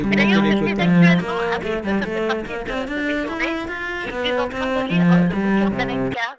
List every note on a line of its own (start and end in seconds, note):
0.02 0.80 G3
0.80 1.20 F3
1.20 1.61 A#3
1.63 1.83 A3
1.83 2.04 G3
2.04 2.45 A3
2.45 2.66 A#3
2.68 2.87 C4
2.87 3.27 D4
3.27 3.67 E4
3.67 4.08 F4
4.10 4.51 B3
4.51 4.89 C4
4.89 5.30 F3
5.33 5.71 G3
5.71 6.12 C3